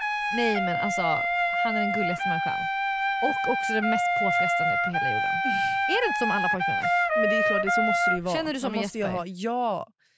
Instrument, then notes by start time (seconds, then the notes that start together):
trumpet
0.00 G#5
0.55 F5
2.19 G5
3.81 F5
4.93 G5
6.01 G#5
6.59 G5
6.82 F5
7.09 D#5
7.66 F5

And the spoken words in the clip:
Nej men alltså han är den gulligaste människan. Och också den mest påfrestande på hela jorden. är det inte som alla pojkvänner? Men det är klart, det, så måste det ju vara. Känner du som man måste Jesper? ha, Ja,